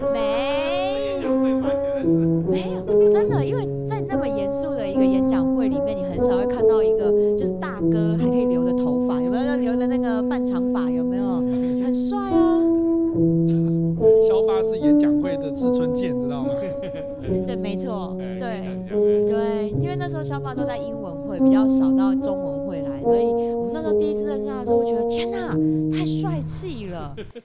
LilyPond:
\new Staff \with { instrumentName = "tuba" } { \time 4/4 \tempo 4 = 73 cis'4. c'8 cis'8 e8 fis8 gis8 | cis4 cis'4 c'4 cis'8 b8 | a8 gis8 fis8 e8 b2~ | b2. e'4 |
e4 a4 d'8 cis'8 b4 | cis'4 fis2 gis4 | cis4 cis'4 c'4 cis'4 | ais4 gis4 ais4 dis4 | }